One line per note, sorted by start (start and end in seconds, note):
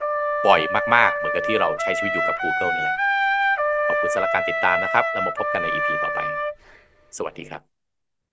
0.00 1.77 D5
1.77 2.37 E5
2.38 2.97 F#5
2.97 3.57 G5
3.57 4.17 D5
4.17 5.36 E5
5.36 6.56 D5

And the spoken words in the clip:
บ่อย มาก ๆ เหมือนกับที่เราใช้ชีวิตอยู่กับ Google นี่แหละ ขอบคุณสำหรับการติดตามนะครับ แล้วมาพบกันใน EP ต่อไป สวัสดีครับ